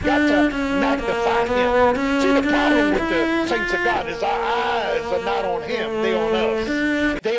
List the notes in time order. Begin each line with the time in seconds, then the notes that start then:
0.02 D4
0.51 C#4
0.98 A#3
1.47 B3
1.95 C#4
2.43 D4
2.98 E4
3.47 F4
3.97 A#3
5.70 A3
6.66 D4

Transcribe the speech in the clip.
got to magnify him. See, the problem with the saints of God is our eyes are not on him, they on us. They